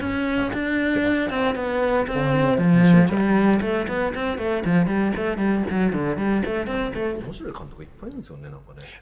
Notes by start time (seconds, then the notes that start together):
0.00 C#4
0.53 D4
1.30 C4
1.55 B3
2.07 C4
2.58 F3
3.09 G3
3.61 A3
3.88 B3
4.14 C4
4.38 A3
4.65 F3
4.86 G3
5.16 A3
5.37 G3
5.69 F#3
5.92 D3
6.17 G3
6.45 A3
6.66 C4
6.94 A3